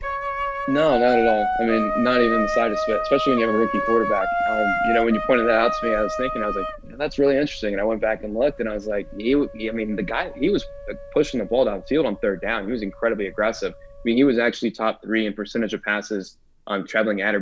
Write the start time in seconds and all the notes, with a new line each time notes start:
0.02 C#5
0.88 F#5
1.67 D#5
3.37 C#5
4.20 F5
5.09 D#5
6.75 C#5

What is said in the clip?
No, not at all. I mean, not even the slightest bit, especially when you have a rookie quarterback. Um, you know, when you pointed that out to me, I was thinking, I was like, that's really interesting. And I went back and looked, and I was like, he, I mean, the guy, he was pushing the ball downfield on third down. He was incredibly aggressive. I mean, he was actually top three in percentage of passes um, traveling at or